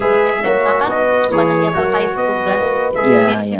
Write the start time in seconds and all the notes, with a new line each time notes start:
0.00 G#3 G#4 B4 E5
0.43 A#3 F#4 C#5
0.86 B3 B4 D#5
1.30 E3 G#4 C#5
1.73 F#3 F#4 A#4
2.16 B3 B4 D#5
2.60 A#3
2.94 G#3 G#4 E5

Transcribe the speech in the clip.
SMK kan cuman hanya terkait tugas gitu. Ya, Ti- ya.